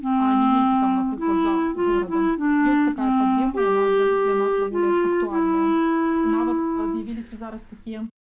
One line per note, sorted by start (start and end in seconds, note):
0.00 1.17 C4
1.17 1.74 E4
1.74 2.04 F4
2.07 2.37 E4
2.37 2.94 D4
2.94 3.53 C4
3.53 4.71 G4
4.71 5.28 F4
5.28 7.05 E4